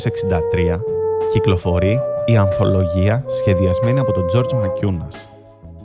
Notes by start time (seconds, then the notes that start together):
0.00 A#4
0.78 A4
1.62 D5
3.24 C5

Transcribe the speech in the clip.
1963 κυκλοφορεί η ανθολογία σχεδιασμένη από τον George Μακιούνας.